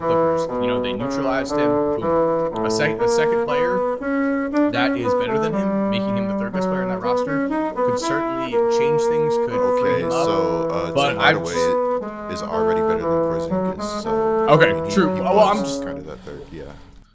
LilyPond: \new Staff \with { instrumentName = "bassoon" } { \time 4/4 \tempo 4 = 120 e4 b,4 cis4 d4 | e4 a,4 ais4 b4 | cis'4 d'8 cis'8 b8 a8 g4~ | g4 fis4 b8 cis'8 dis'8 b8 |
e'4 ais2 b4 | e2. b4 | gis4 a4 e4 fis8 gis8 | a4 e4 fis4 cis4 | }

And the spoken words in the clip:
Clippers. You know, they neutralized him. Boom. A, sec- a second player that is better than him, making him the third best player in that roster, could certainly change things. Could okay, so uh, but Tim Hardaway just, is already better than Porzingis. So okay, I mean, he, true. He well, I'm just kind of that third, yeah.